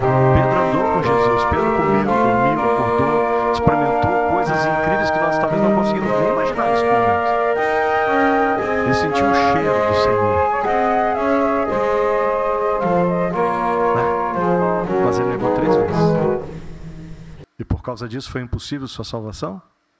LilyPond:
<<
  \new Staff \with { instrumentName = "flute" } { \time 4/4 \tempo 4 = 117 c''2 d''4 e''4 | f''4 d''2 f''4~ | f''8. g''2 dis''4~ dis''16~ | dis''8. f''2 g''4~ g''16~ |
g''8. gis''4 f''4 dis''4 gis''16~ | gis''8. fis''4 e''4 dis''4~ dis''16~ | dis''4 f''8 dis''8 cis''2 | c''4 ais'4 gis'4 b'4 | }
  \new Staff \with { instrumentName = "saxophone" } { \time 4/4 g'4. a'8 ais'2 | c''4 ais'2.~ | ais'2.~ ais'8. c''16~ | c''8. d''2 dis''4~ dis''16~ |
dis''4.~ dis''16 cis''4 c''4~ c''16~ | c''8 cis''16 dis''4 cis''4 c''4~ c''16~ | c''2 ais'2 | gis'4 fis'4 dis'4 gis'8 fis'8 | }
  \new Staff \with { instrumentName = "trombone" } { \time 4/4 dis'2 f'4 g'4 | f'2. d'4~ | d'8. dis'2.~ dis'16~ | dis'8. ais'2.~ ais'16~ |
ais'8. gis'2.~ gis'16~ | gis'1~ | gis'4 a'4 f'2~ | f'8 dis'8 cis'4 b8 ais8 gis4 | }
  \new Staff \with { instrumentName = "double bass" } { \time 4/4 c4 c'4 ais4 a8 g8 | a4 ais2.~ | ais8. dis2 g4 gis16~ | gis8. ais2 dis'4 cis'16~ |
cis'8. c'4 cis'4 gis4~ gis16~ | gis8. c'4 cis'4 gis4~ gis16~ | gis4 f4 ais2 | f4 fis4 gis8 fis8 e8 dis8 | }
>>